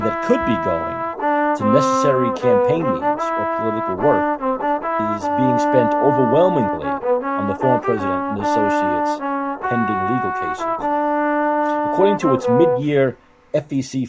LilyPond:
\new Staff \with { instrumentName = "trombone" } { \time 4/4 \tempo 4 = 150 e'2. d'4 | c'2 b4 c'8 d'8 | e'2 d'4 c'8 d'8 | e'4 d'2.~ |
d'4 cis'8 b8 cis'4 d'8 g'8 | cis'4 d'2 cis'4 | fis'2~ fis'8 e'8 d'4~ | d'2~ d'8 c'8 b4 | }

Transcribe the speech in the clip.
that could be going to necessary campaign needs or political work is being spent overwhelmingly on the former president and associates pending legal cases. According to its mid year FEC